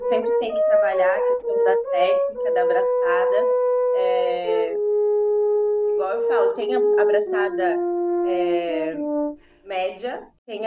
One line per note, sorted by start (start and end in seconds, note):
0.00 0.22 B4
0.22 0.45 A#4
0.49 0.92 D#5
0.92 1.15 C#5
1.15 1.39 B4
1.43 1.84 A#4
1.84 2.31 C#5
2.34 4.44 B4
4.44 4.67 A4
4.67 6.07 G#4
6.09 6.55 A#4
6.56 7.26 G#4
7.26 7.48 F#4
7.48 8.65 F4
8.68 8.91 D#4
8.91 9.38 D4